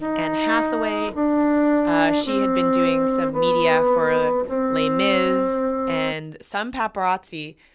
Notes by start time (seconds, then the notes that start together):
0.00 D#4
1.15 D4
2.25 C4
3.32 B3
4.48 C4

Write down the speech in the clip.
Anne Hathaway. Uh, she had been doing some media for Les Mis, and some paparazzi